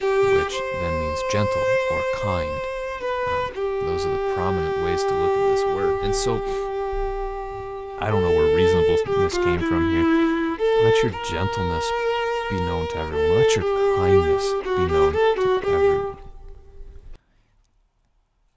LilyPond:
\new Staff \with { instrumentName = "violin" } { \time 4/4 \tempo 4 = 119 g'4 c''2.~ | c''2 b'4 g'4~ | g'1~ | g'1 |
a'2 g'8 f'8 e'4~ | e'4 a'4 ais'2~ | ais'2 a'4 g'4~ | g'4 fis'8 g'8 a'8 fis'8 g'4 | }